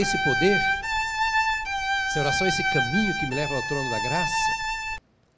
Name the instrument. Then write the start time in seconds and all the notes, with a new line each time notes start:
violin
0.00 G5
0.82 A5
1.65 G5
3.31 A5